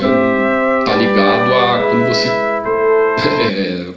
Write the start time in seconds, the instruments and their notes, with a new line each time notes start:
0.00 tuba C4, trombone G4, horn C5, trumpet E5
0.86 tuba G3, horn B4, trumpet D5
1.72 tuba G#3, trombone E4, trumpet E5
2.64 tuba A3, horn A4, trumpet C5